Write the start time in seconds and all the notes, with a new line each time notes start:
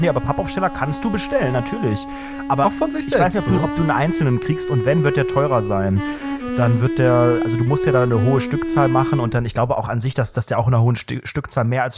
0.00 C#4
3.36 D4
4.05 E4
4.26 F#4
5.96 D4
6.20 C#4
6.40 B3
6.84 E4
7.67 F#4
8.12 B3
8.53 E4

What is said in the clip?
Nee, aber Pappaufsteller kannst du bestellen, natürlich. Aber Auch von sich ich weiß selbst, nicht, ob, du, ob du einen einzelnen kriegst und wenn, wird der teurer sein. Dann wird der, also du musst ja dann eine hohe Stückzahl machen und dann, ich glaube auch an sich, dass, dass der auch in einer hohen Sti- Stückzahl mehr als